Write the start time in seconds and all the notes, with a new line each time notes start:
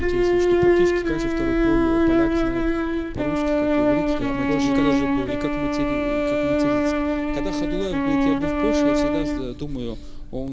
0.00 F4
1.04 E4
3.18 D4
4.20 C#4
5.27 D4
7.90 C#4
8.41 D4